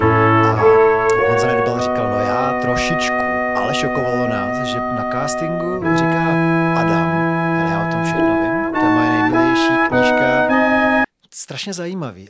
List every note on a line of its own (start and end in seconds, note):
0.00 0.58 A2
0.00 0.58 C#4
0.00 0.58 E4
0.00 0.55 A4
0.56 1.17 A3
0.56 1.16 E4
0.56 1.17 A4
0.56 1.73 C#5
1.16 1.73 A#3
1.16 5.81 F#4
1.16 1.74 C#5
1.73 5.81 B3
1.73 10.48 B4
1.73 5.83 D#5
5.81 8.14 E3
5.81 8.72 E4
5.81 8.73 G#5
8.17 8.73 E4
8.72 9.30 D#4
8.72 9.31 F#4
8.72 9.32 A5
9.30 9.89 E4
9.30 9.90 E4
9.30 9.91 G#5
9.90 10.47 B3
9.90 11.04 D#4
9.90 10.49 F#5
10.47 11.04 C4
10.47 11.04 D#5
10.47 11.04 G#5